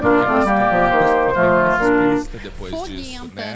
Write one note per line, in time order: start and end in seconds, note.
0.00 0.25 A#3
0.00 0.23 D4
0.00 0.45 F4
0.00 0.88 D5
0.27 0.43 A3
0.27 0.45 C4
0.43 0.65 G3
0.43 1.33 A#3
0.43 1.33 G4
0.70 0.91 F3
0.89 1.35 D#3
0.89 1.77 C5
1.33 1.77 F3
1.33 1.78 A3
1.33 2.22 F4
1.77 2.21 A#2
1.77 2.24 D4
1.77 2.24 A#4